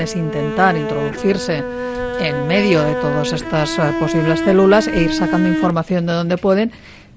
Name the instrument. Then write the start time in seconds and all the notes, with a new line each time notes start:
cello
0.00 A3
1.14 B3
3.42 E4
4.56 D#4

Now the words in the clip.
es intentar introducirse en medio de todas estas eh, posibles células e ir sacando información de donde pueden